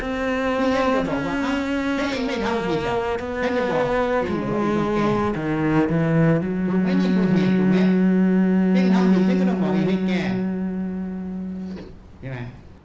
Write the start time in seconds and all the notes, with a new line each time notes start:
0.00 C4
1.05 C#4
2.13 A#3
3.19 B3
4.27 G#3
5.35 D#3
5.89 E3
6.40 F#3